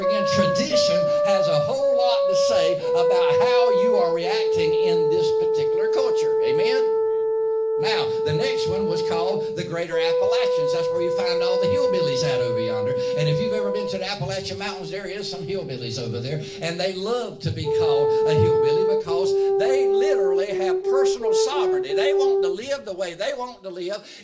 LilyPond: \new Staff \with { instrumentName = "horn" } { \time 4/4 \tempo 4 = 85 cis''4 d''4. cis''4. | b'2 a'2~ | a'1~ | a'2 b'2~ |
b'1 | g'1~ | g'4 a'2 g'4~ | g'4 fis'8 g'8 a'8 fis'8 g'4 | }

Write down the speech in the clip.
again. Tradition has a whole lot to say about how you are reacting in this particular culture. Amen? Now, the next one was called the Greater Appalachians. That's where you find all the hillbillies out over yonder. And if you've ever been to the Appalachian Mountains, there is some hillbillies over there. And they love to be called a hillbilly because they literally have personal sovereignty. They want to live the way they want to live.